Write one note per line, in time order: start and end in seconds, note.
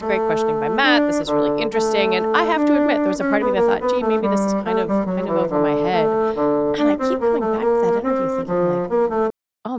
0.00 0.82 A3
0.82 1.24 D4
1.26 1.68 D3
1.72 2.55 A3
2.55 3.18 D4
3.18 3.39 C#4
3.40 3.55 B3
3.55 3.76 A#3
3.80 4.00 B3
4.00 4.21 A3
4.21 4.64 G3
4.64 4.85 A3
4.87 5.05 G3
5.05 5.26 F#3
5.26 5.48 E3
5.49 5.91 D3
5.91 6.34 A3
6.35 6.76 D3
6.76 6.98 D4
6.98 7.19 C4
7.19 7.39 A#3
7.39 7.60 A3
7.60 8.02 A#3
8.03 8.45 C4
8.47 8.89 F3
8.89 9.09 A#3
9.09 9.30 A3